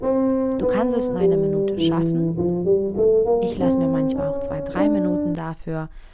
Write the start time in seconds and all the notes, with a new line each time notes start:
0.02 C4
0.61 B3
1.19 G3
1.77 E3
2.37 F3
2.64 G3
2.96 A3
3.25 A#3
3.59 C4
4.15 C#4
4.76 D4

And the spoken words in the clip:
Du kannst es in einer Minute schaffen. Ich lasse mir manchmal auch zwei, drei Minuten dafür